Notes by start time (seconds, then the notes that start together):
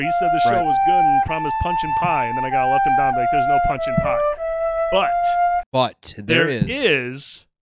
0.00 F5
0.62 G5
1.26 A5
2.50 G5
3.12 F5
3.76 E5
4.03 D5
4.37 E5
5.00 F5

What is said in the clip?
He said the show Right. was good and promised punch and pie, and then I gotta let them down. and be Like, there's no punch and pie, but but there is, is